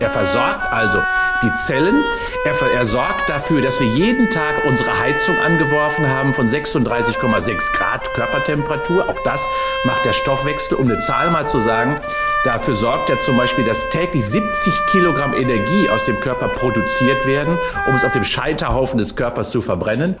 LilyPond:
\new Staff \with { instrumentName = "oboe" } { \time 4/4 \tempo 4 = 105 cis'4 fis'2 ais'4 | b'4 cis''4 b'4 a'4~ | a'1 | ais'8 c''8 d''4 c''4 ais'4 |
c''2. e''4 | a'4 d''4 c''2~ | c''4 d''2 c''4~ | c''8 b'8 c''4. b'8 g'4 | }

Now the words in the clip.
Er versorgt also die Zellen. Er, er sorgt dafür, dass wir jeden Tag unsere Heizung angeworfen haben von 36,6 Grad Körpertemperatur. Auch das macht der Stoffwechsel. Um eine Zahl mal zu sagen, dafür sorgt er zum Beispiel, dass täglich 70 Kilogramm Energie aus dem Körper produziert werden, um es auf dem Scheiterhaufen des Körpers zu verbrennen.